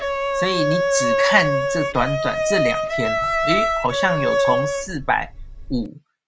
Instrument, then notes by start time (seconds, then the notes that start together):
violin
0.00 C#5
1.95 D#5
2.89 E5
3.89 C#5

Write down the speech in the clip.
所以你只看这短短这两天哦，诶，好像有从四百五